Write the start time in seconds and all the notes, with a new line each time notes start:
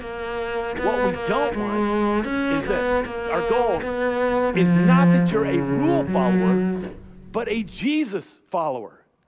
0.00 A#3
0.78 B3
1.14 A#3
1.54 G#3
2.24 C#4
2.66 B3
3.05 A#3
3.81 B3
4.53 F3
5.31 C#3
6.06 F#3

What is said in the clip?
What we don't want is this our goal is not that you're a rule follower but a Jesus follower.